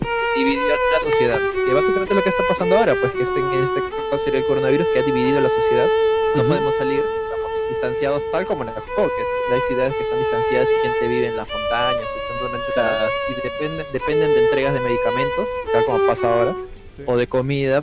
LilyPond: \new Staff \with { instrumentName = "violin" } { \time 4/4 \tempo 4 = 115 ais'4 b'4 a'8 g'8 fis'4 | b'4 a'8 g'8 fis'4. a'8~ | a'1~ | a'1~ |
a'4 b'2 a'4~ | a'2 d''4 cis''4~ | cis''2~ cis''8. b'16 a'4 | b'2 a'8 g'8 fis'4 | }